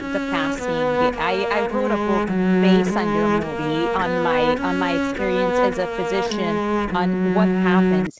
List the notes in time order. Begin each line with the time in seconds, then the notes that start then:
0.00 C#4
0.58 B3
1.13 A#3
1.70 G#3
2.28 F#3
2.89 G#3
3.41 A#3
4.02 B3
4.57 C#4
5.17 B3
5.72 A#3
6.30 G#3
6.90 F#3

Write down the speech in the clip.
the fasting, I, I wrote a book based on your movie on my on my experience as a physician on what happens